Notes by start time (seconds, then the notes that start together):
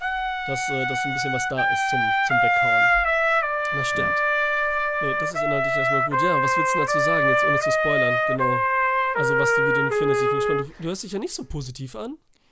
0.00 F#5
1.56 G5
2.30 F5
3.05 E5
3.42 D5
5.34 E5
6.11 C5
6.87 D5
7.61 D#5
8.39 C5
9.14 A#4
9.90 G#4